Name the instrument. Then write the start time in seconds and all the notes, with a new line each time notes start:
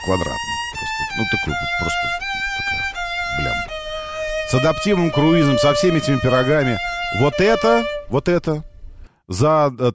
violin
0.00 A#5
0.74 A5
1.09 G5
1.49 F5
2.20 G5
2.94 F5
3.68 D#5
5.12 D5
5.85 D#5
6.60 F5
7.31 D5